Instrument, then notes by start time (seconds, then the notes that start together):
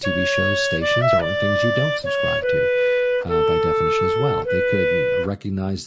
clarinet
0.02 C#5
0.81 D5
1.01 E5
1.21 D5
2.03 C#5
2.42 B4
3.28 A4
4.45 B4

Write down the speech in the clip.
TV shows, stations, or things you don't subscribe to, uh, by definition as well. They could recognize